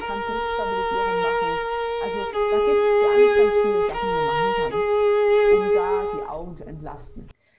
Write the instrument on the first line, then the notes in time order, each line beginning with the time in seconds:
violin
0.00 A#4
2.32 G#4
3.93 A#4
4.70 G#4